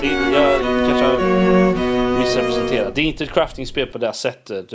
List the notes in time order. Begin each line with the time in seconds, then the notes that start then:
0.00 A#3 C#4 F#4 F#5
0.32 E5
0.61 B3 D#5
1.17 F#3 A#3 C#5
1.75 B2 B3 D#5
2.32 A#3